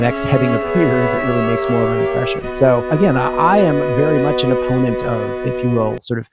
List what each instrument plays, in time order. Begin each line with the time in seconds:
0.00 cello C#4, viola G#4, violin C#5 E5
0.61 cello B3
1.20 cello A#3, viola G4
2.40 cello B3, viola F#4, violin B4 D#5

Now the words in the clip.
next heading appears it really makes more of an impression. So again I, I am very much an opponent of if you will sort of